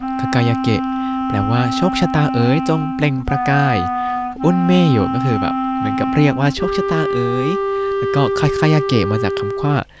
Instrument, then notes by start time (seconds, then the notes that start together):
clarinet
0.00 C4
3.25 B3
4.37 C4
6.56 G4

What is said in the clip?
คากายาเกะแปลว่าโชคชะตาเอ๋ยจงเปล่งประกายอุนเมโยก็คือแบบเหมือนกับเรียกว่าโชคชะตาเอ๋ยแล้วก็คากายาเกะมาจากคำว่า